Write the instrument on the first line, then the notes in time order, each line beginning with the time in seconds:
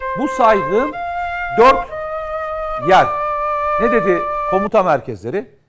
flute
0.00 C5
0.92 F5
1.88 D#5
2.80 D5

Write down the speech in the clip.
bu saydığım dört yer. Ne dedi? Komuta merkezleri,